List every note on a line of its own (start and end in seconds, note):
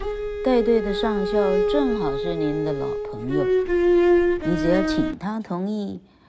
0.00 3.28 G#4
3.28 3.65 F#4
3.67 4.40 F4
4.41 5.14 D#4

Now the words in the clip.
带队的上校正好是您的老朋友。你只要请他同意，